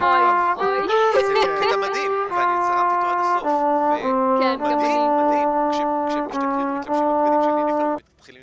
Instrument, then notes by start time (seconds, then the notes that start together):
trombone
0.00 F4
0.59 G4
0.88 A4
1.14 G4
2.29 F4
3.42 D4
4.01 C4
4.58 D4
6.32 C#4
6.86 D4